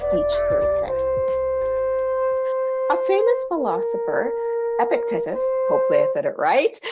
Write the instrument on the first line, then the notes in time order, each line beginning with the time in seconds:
horn
0.00 D5
0.88 C5
3.56 A#4
5.32 C5